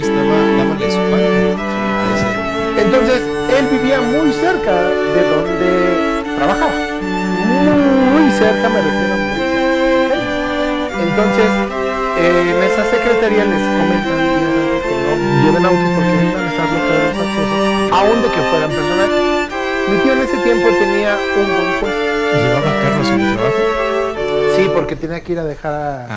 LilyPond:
<<
  \new Staff \with { instrumentName = "violin" } { \time 4/4 \tempo 4 = 77 a'4 d''4 e''2 | fis''2 d''4 e''4 | fis''4 a''4 g''2~ | g''2 f''4 e''4 |
f''4 g''2 a''4~ | a''4 f''4 ais''4 a''4 | ais''8 a''8 g''4 a''4 g''4 | f''4 e''8 f''16 g''16 e''4 d''4 | }
  \new Staff \with { instrumentName = "violin" } { \time 4/4 e'4 a'4 b'4 a'4~ | a'1~ | a'2 b'2 | c''4 d''4 b'4 c''4~ |
c''4 b'4 c''4. ais'8 | c''4 ais'8 c''8 d''4 dis''4 | d''4 c''2~ c''8 cis''8 | d''4. cis''16 b'16 cis''4 a'4 | }
  \new Staff \with { instrumentName = "viola" } { \time 4/4 cis'4 d'2 cis'4 | d'2 fis'4 e'4 | d'1 | e'4 d'4 g'2 |
a'4 d'4 e'4 f'4~ | f'8 dis'8 d'4 g'2 | f'4 g'4 f'4 g'4 | a'4 ais'8 e'8 a'8 g'8 fis'4 | }
  \new Staff \with { instrumentName = "cello" } { \time 4/4 g4 fis4 g4 a4 | d2 d'4 cis'4 | d'4 fis4 g2 | c'4 b4 g4 c'4 |
a4 g4 c'8 ais8 a8 g8 | f4 ais8 a8 g4 c'4 | d'4 e'4 f'4 e'4 | d'4 g4 a4 d4 | }
>>